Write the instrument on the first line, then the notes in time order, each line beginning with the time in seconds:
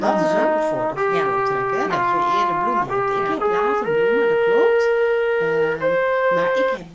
trombone
0.01 D#4
0.95 G4
1.90 F4
2.89 G4
3.40 G#4
3.84 A#4
5.80 C5